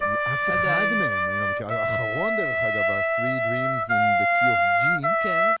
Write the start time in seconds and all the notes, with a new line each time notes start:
0.00 D5
1.69 E5
3.88 F5
5.02 E5